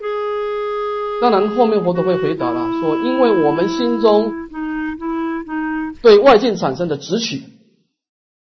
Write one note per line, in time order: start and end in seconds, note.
0.00 1.89 G#4
1.92 2.36 F#4
2.36 4.48 E4
4.49 4.97 D#4
4.97 5.44 E4
5.44 5.91 D#4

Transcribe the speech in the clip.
当然，后面佛陀会回答了，说因为我们心中对外境产生的执取，